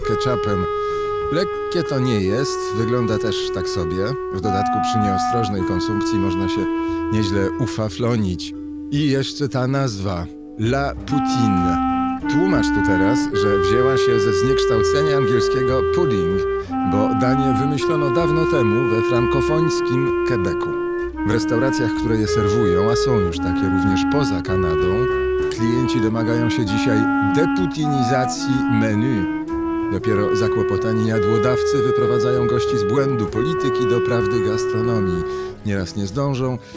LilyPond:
\new Staff \with { instrumentName = "clarinet" } { \time 4/4 \tempo 4 = 54 gis'2 fis'2 | b4 e'2 d'4~ | d'2 c'4 d'4 | g'2. c'4 |
f'2. dis'4 | gis'4 cis'4 fis'4 e'8 dis'8 | cis'4 b8 cis'8 dis'8 e'8 fis'4 | gis'2 fis'2 | }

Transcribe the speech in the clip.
ketchupem. Lekkie to nie jest, wygląda też tak sobie. W dodatku przy nieostrożnej konsumpcji można się nieźle ufaflonić. I jeszcze ta nazwa La Poutine. Tłumacz tu teraz, że wzięła się ze zniekształcenia angielskiego pudding, bo danie wymyślono dawno temu we frankofońskim Quebecu. W restauracjach, które je serwują, a są już takie również poza Kanadą, klienci domagają się dzisiaj deputinizacji menu. Dopiero zakłopotani jadłodawcy wyprowadzają gości z błędu polityki do prawdy gastronomii. Nieraz nie zdążą